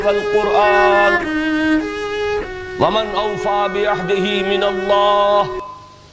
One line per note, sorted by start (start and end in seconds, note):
0.01 0.62 G#4
0.62 0.91 F#4
0.91 1.21 F4
1.23 1.80 D#4
1.80 2.40 G#4
2.43 5.60 F#4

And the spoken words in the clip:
والقرآن. ومن أوفى بعهده من الله